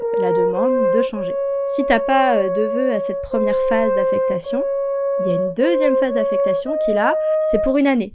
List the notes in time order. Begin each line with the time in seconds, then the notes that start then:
0.00 A#4
0.54 C5
1.13 C#5
3.30 C5
4.42 C#5
5.58 C5
6.06 C#5
6.65 D#5